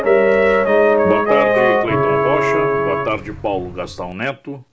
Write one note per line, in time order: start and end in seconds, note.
0.00 0.65 G3
0.00 0.65 A#4
0.00 1.22 C#5
0.00 0.65 E5
0.65 1.88 G#3
0.65 1.26 D#4
0.65 0.96 D#5
0.98 1.25 C#5
1.25 1.55 G#4
1.25 1.87 C5
1.25 1.86 D#5
1.55 1.86 F#4
1.86 3.12 C#3
1.86 3.08 E4
1.86 3.11 G#4
1.86 3.12 C#5